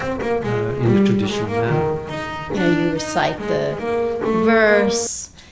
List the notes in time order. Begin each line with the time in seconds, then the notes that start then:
0.00 C4
0.21 A#3
0.43 G#3
0.86 G3
1.29 G#3
1.47 A#3
1.69 D#3
2.09 D#4
2.56 D4
2.96 D#4
3.38 G#3
3.78 A#3
4.24 A3
4.66 A#3